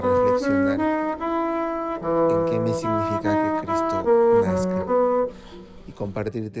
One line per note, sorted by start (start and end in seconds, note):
0.00 0.39 B3
0.39 0.76 C#4
0.76 1.17 D#4
1.19 2.00 E4
2.01 2.81 E3
2.81 3.22 E4
3.22 3.63 D#4
3.67 4.04 E4
4.04 4.44 A#3
4.44 4.85 F#3
4.86 5.26 B3